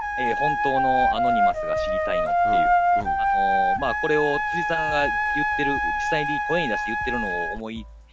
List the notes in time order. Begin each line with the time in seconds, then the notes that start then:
0.00 G#5
0.76 G5
1.15 F5
1.53 D#5
2.25 F5
3.04 G5
3.78 G#5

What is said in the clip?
えー本当のアノニマスが知りたいのっていう。うん。うん。あのーまあ、これを辻さんが言ってる、実際に声に出して言ってるのを思い、